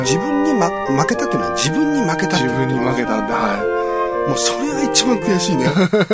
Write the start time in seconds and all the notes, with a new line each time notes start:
0.00 G3 G4 B4 A#5
0.58 D5
0.82 G#3 C5
1.11 A#3 F4 D5 G#5
1.39 G5
1.64 D#3 D#4 A#4
2.49 D#4
2.72 D4 F4
3.00 C4 D#4 D#5
3.28 A#3 D5
3.56 A3 F4 C5 F5
3.86 D#5
4.09 A#3 D5
4.40 A#4
4.67 D#3 G4 C5
5.19 F3 F4 A4
5.49 D#4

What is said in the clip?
自分に、ま、負けたっていうのは自分に負けたってい自う。こと分に負けたんではい。もうそれが一番悔しいね。